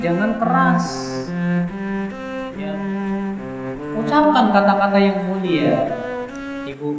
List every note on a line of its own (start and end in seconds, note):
0.00 0.41 C4
0.43 0.85 F3
0.85 1.26 C3
1.26 1.68 F3
1.69 2.10 G3
2.10 2.52 C4
2.55 3.37 G3
3.37 3.77 C3
3.77 4.19 D3
4.19 5.44 G3
5.44 5.86 C4
5.88 6.29 B3
6.29 6.71 C#4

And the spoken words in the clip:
jangan keras ya. Ucapkan kata-kata yang mulia. Ibu